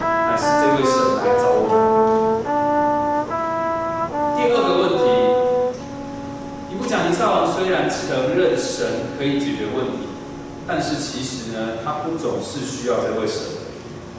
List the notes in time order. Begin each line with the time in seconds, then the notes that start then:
0.00 E4
0.41 D4
0.80 C4
1.23 B3
1.65 A3
2.44 D4
3.29 E4
4.11 D4
4.50 C#4
4.94 B3
5.74 C#4